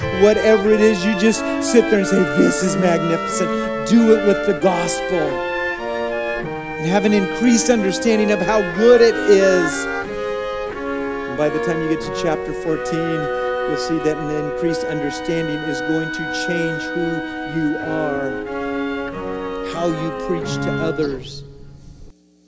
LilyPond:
<<
  \new Staff \with { instrumentName = "oboe" } { \time 4/4 \tempo 4 = 91 g''4 a''4. g''8 f''4 | e''2 f''4 g''4 | a''8. ais''8 gis''8 g''2~ g''16~ | g''16 gis''4 fis''4 f''4 dis''8.~ |
dis''16 cis''2. dis''8.~ | dis''2~ dis''16 fis''4.~ fis''16~ | fis''1 | f''4 dis''2 f''4 | }
  \new Staff \with { instrumentName = "horn" } { \time 4/4 c''8 ais'8 c''8 d''8 e''4 d''4~ | d''4 cis''4 d''4 c''4~ | c''8. d''4 ais'2 c''16~ | c''4~ c''16 cis''8 gis'4 ais'8 c''8.~ |
c''16 gis'4 ais'2 b'8.~ | b'1~ | b'2. gis'4~ | gis'4 ais'4 gis'2 | }
  \new Staff \with { instrumentName = "cello" } { \time 4/4 a'8 g'8 f'4 e'4 a'4 | ais'4 a'2 g'4 | f'4.~ f'16 dis'2~ dis'16~ | dis'8. f'4 dis'8 f'8 g'8 gis'8.~ |
gis'16 f'2 fis'4.~ fis'16~ | fis'2~ fis'16 dis'4.~ dis'16~ | dis'1 | cis'2 c'4 gis4 | }
  \new Staff \with { instrumentName = "double bass" } { \time 4/4 e'4 f'4 cis'4 d'4 | g4 a4 d'4 e'8. f'16~ | f'8. ais4 dis4 dis'8 d'8 c'16~ | c'16 ais8 gis8 ais8 c'8 cis'4 gis8.~ |
gis16 cis'4 ais4 fis4 b8.~ | b1~ | b2. c'4 | cis'4 fis4 gis4 cis4 | }
>>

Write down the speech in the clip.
Whatever it is, you just sit there and say, This is magnificent. Do it with the gospel. And have an increased understanding of how good it is. And by the time you get to chapter 14, you'll see that an increased understanding is going to change who you are, how you preach to others